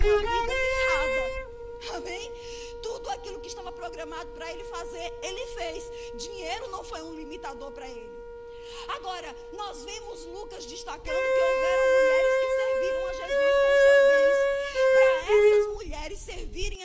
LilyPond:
\new Staff \with { instrumentName = "violin" } { \time 4/4 \tempo 4 = 122 gis'8 ais'8 c''2 ais'4~ | ais'1~ | ais'1~ | ais'1~ |
ais'1~ | ais'2~ ais'8 c''4.~ | c''2. cis''4~ | cis''2 c''4 gis'4 | }